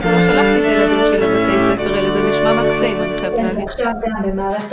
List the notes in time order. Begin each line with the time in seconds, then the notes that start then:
0.00 F3 D4 A4 F5
0.31 G3
0.58 A3 E5
0.87 D5
1.18 A2 C#4 E5
1.47 G4
1.75 D3 A3 F#4 D5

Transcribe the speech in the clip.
ולא שלחתי את הילדים שלי לבתי ספר האלה, זה נשמע מקסים, אני חייבת כן, להגיד. כן, עכשיו גם במערכת